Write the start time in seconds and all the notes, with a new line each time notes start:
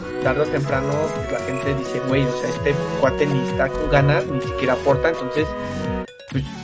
0.00 B2 D#4 F#4 B4
0.62 G#3 G#4 B4 E5
1.23 A#3 F#4 C#5
1.81 B3 D#5
2.14 B4
2.43 E3 G#4 C#5
3.03 F#3 F#4 A#4
3.64 B3 B4 D#5
4.23 A#3 C#5
4.83 B3 B4 D#5
5.18 A#3
5.46 G#3 B3
5.75 F#3 A#4